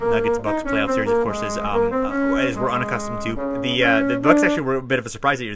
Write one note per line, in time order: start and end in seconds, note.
0.00 0.39 A#3
0.45 0.64 D#4
0.64 0.85 C#4
0.85 1.05 C4
1.05 1.26 A#3
1.27 1.69 G#3
1.72 1.90 A#3
1.90 2.08 C4
2.08 2.50 C#4
2.55 3.34 G#3
3.34 3.76 C#3
3.79 4.21 C#4
4.22 4.59 D4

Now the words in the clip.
Nuggets Bucks playoff series, of course, is um uh, as we're unaccustomed to. The uh, the Bucks actually were a bit of a surprise that year.